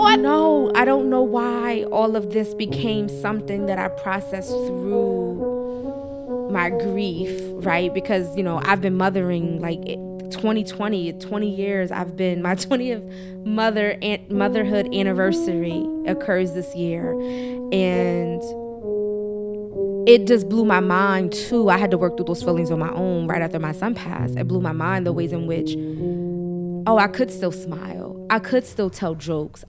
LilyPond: \new Staff \with { instrumentName = "tuba" } { \time 4/4 \tempo 4 = 67 gis2. cis4 | cis'4 b8 ais8 b8 cis'8 b8 ais8 | fis8 cis'4 cis4 fis4.~ | fis1 |
b4 e'8 dis'8 cis'4 b4 | ais4 gis4 g4 gis4 | ais4 b4 fis4 b,4 | cis8 dis8 f4 fis2 | }